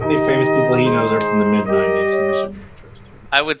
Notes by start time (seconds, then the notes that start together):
0.00 D#3 D#4 G4 D#5
0.81 G#3 G#4 C5
1.64 G3 G4 A#4 D#5
2.09 C#5